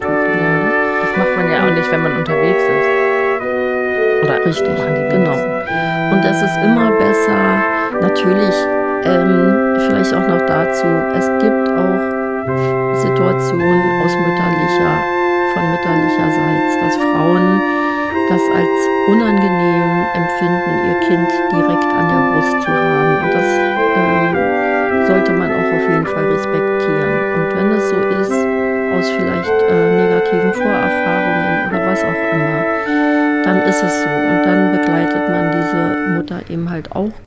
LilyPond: <<
  \new Staff \with { instrumentName = "trumpet" } { \time 4/4 \tempo 4 = 53 d''2 e''4 dis''4 | e''4 g''4 c''4 d''4 | e''1 | a''2. ais''4~ |
ais''4 a''2. | g''4. f''8 e''4 d''4~ | d''4 e''4 fis''4 g''4 | e''4 fis''2. | }
  \new Staff \with { instrumentName = "trumpet" } { \time 4/4 a'4 b'4 cis''4 b'4~ | b'2 a'4 g'4~ | g'2. c''4~ | c''2. d''4 |
c''2. d''4~ | d''8 b'8 c''8 g'4 a'8 b'4~ | b'4 c''2 b'4 | a'1 | }
  \new Staff \with { instrumentName = "horn" } { \time 4/4 fis'2 g'4 fis'4 | b4 e'2 d'4 | c'2. g'4 | f'1 |
g'4 f'2. | g'8 f'8 e'8 d'8 e'8 fis'8 g'4~ | g'2 a'4 d'4 | e'4 d'2. | }
  \new Staff \with { instrumentName = "tuba" } { \time 4/4 d'4 b4 ais4 b8 a8 | g8 fis8 e4 a4 b4 | c'2. c4 | f4 f'4 dis'4 d'4 |
e'4 f'4. e'8 d'8 c'8 | b8 g8 a8 b8 c'4 g4~ | g4 c'4 a4 b4 | cis'4 d'2. | }
>>